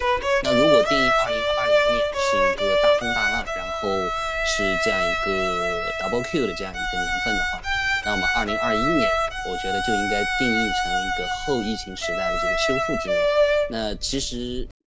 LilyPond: \new Staff \with { instrumentName = "violin" } { \time 4/4 \tempo 4 = 140 b'8 cis''8 d''4 e''4 d''4~ | d''4 cis''4 d''4 fis''4 | e''1~ | e''2.~ e''8. fis''16~ |
fis''4.~ fis''16 g''4 fis''4 e''16~ | e''4.~ e''16 fis''2~ fis''16~ | fis''1 | e''2~ e''8 d''4. | }